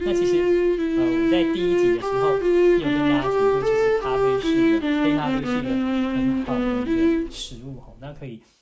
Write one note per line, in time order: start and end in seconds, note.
0.00 0.78 F4
0.78 1.57 E4
1.57 1.98 F4
2.01 2.41 G4
2.41 2.81 F4
2.83 3.22 D4
3.22 3.61 G4
3.61 4.01 A4
4.01 4.41 G4
4.43 4.81 E4
4.81 5.21 D4
5.22 5.43 C4
5.43 5.63 B3
5.63 6.44 C4
6.46 6.86 B3
6.86 7.26 E4